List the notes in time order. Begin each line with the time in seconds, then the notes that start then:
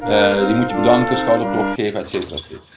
0.00 A#3 D4 A#4 F5
0.36 C4 D#4
0.68 D4 F4 A4
1.07 C4 D#4
1.41 G3 D4 A#4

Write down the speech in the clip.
die moet je bedanken, schouderklop geven, et cetera, et cetera.